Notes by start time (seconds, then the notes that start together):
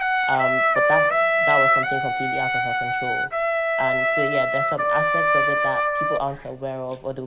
0.00 F#5
0.38 E5
0.75 D5
1.10 E5
1.83 F#5
3.31 E5
4.77 D5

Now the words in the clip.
Um, but that's that was something completely out of her control. And so yeah, there's some aspects of it that people aren't aware of, or they'll